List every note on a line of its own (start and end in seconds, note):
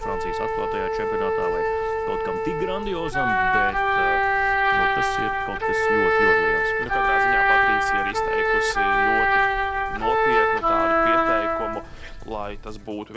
0.00 3.11 A4
3.11 3.72 F#4
3.72 5.60 G4
5.61 6.86 A4
6.88 8.13 G4
8.13 8.74 A4
8.74 9.99 G4
10.01 10.61 A4
10.61 11.86 E4